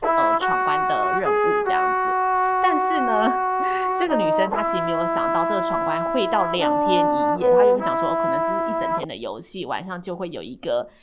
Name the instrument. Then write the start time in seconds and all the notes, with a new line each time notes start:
trombone
0.03 E4
0.41 F#4
1.25 G#4
1.65 F#4
4.08 D#4
4.54 E4
6.58 D4
7.39 B3
7.79 E4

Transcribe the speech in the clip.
呃闯关的任务，这样子。但是呢，这个女生她其实没有想到这个闯关会到两天一夜。她原本想说，可能只是一整天的游戏，晚上就会有一个